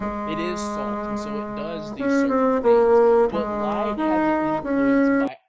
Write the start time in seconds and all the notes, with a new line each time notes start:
0.00 G#3
1.98 C#4
2.28 C4
2.62 A#3
3.32 G#3
3.96 D#4
4.63 C#4